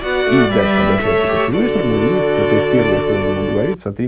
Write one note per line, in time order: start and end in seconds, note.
0.00 0.25 B3
0.00 0.51 F#4
0.00 1.00 D5
0.00 0.50 F#5
0.25 0.48 A3
0.48 0.98 G3
0.48 1.01 B4
0.48 1.50 E5
1.01 1.51 A3
1.01 1.26 A4
1.01 1.52 C#5
1.27 1.51 G4
1.51 3.74 D3
1.51 3.74 F#4
1.51 3.74 A4
1.51 3.74 D5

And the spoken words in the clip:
И дальше обращается ко Всевышнему, и, то, то есть первое, что он ему говорит, сотри